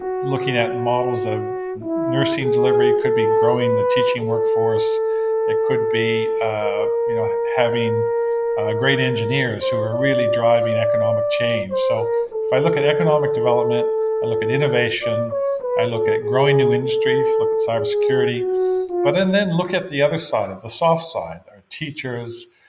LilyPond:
\new Staff \with { instrumentName = "horn" } { \time 4/4 \tempo 4 = 100 fis'2. e'4 | gis'4 a'4 b'4 a'4~ | a'2. ais'4~ | ais'1 |
c''8 d''2. c''8 | ais'8 a'2.~ a'8~ | a'4 d''8 cis''8 b'8 a'8 gis'4 | a'4. gis'4 fis'4 f'8 | }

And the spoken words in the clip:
looking at models of nursing delivery, it could be growing the teaching workforce, it could be uh, you know having uh, great engineers who are really driving economic change. So if I look at economic development, I look at innovation, I look at growing new industries, look at cybersecurity but and then look at the other side of the soft side, our teachers,